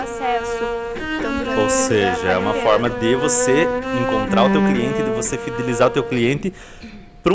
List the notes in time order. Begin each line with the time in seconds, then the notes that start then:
0.00 A#3
0.99 D#4
1.23 C#4
1.45 C4
1.90 A#3
2.88 B3
3.82 C4
4.28 G3
4.77 A3
5.28 A#3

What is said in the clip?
acesso. Então, durante Ou seja, é uma forma de você encontrar o teu cliente, de você fidelizar o teu cliente para